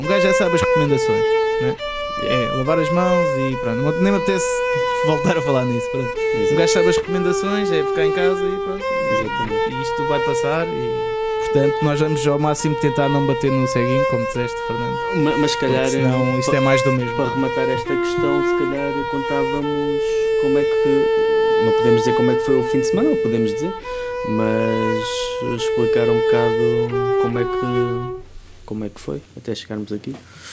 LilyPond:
\new Staff \with { instrumentName = "violin" } { \time 4/4 \tempo 4 = 68 c''8 b'8 a'4 d''4 c''4 | b'2. a'4 | g'2 c''8 ais'16 a'16 ais'4 | a'2~ a'16 ais'4 c''8.~ |
c''16 ais'2 c''4 ais'8.~ | ais'16 f'4 ais'4 a'4.~ a'16~ | a'2. b'4~ | b'4 a'4. g'8 fis'4 | }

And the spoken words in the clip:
Um gajo já sabe as recomendações, não é? Yeah. É, lavar as mãos e pronto. Nem me apetece voltar a falar nisso. Pronto. Um Exato. gajo sabe as recomendações, é ficar em casa e pronto. E, Exatamente. E, isto vai passar e portanto nós vamos ao máximo tentar não bater no ceguinho, como disseste, Fernando. Ma- Mas se calhar. senão isto é mais do mesmo. Para rematar esta questão, se calhar contávamos como é que. Não podemos dizer como é que foi o fim de semana, ou podemos dizer, mas explicar um bocado como é que. Como é que foi, até chegarmos aqui,